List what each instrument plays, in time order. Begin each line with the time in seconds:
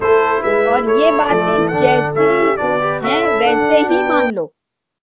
0.00 tuba A3, trombone E4, horn A4, trumpet C5
0.41 tuba G#3, horn B4, trumpet E5
0.84 tuba A3, horn A4, trumpet C#5
1.27 tuba F3, trombone A3, trumpet D5
1.53 tuba E3
1.68 tuba D3, trombone D4, trumpet F#5
2.14 tuba A3, trombone C#4, trumpet E5
2.37 horn G4
2.56 tuba B3, trombone D4, horn F#4, trumpet D5
2.80 trombone G4, horn B4
3.01 tuba C#4, trombone F#4, horn A4, trumpet E5
3.23 trombone E4
3.44 trombone D4, tuba D4, trumpet F#5
3.87 tuba B3, horn B4, trumpet G5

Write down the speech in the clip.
اور یہ باتیں جیسی ہیں، ویسے ہی مان لو۔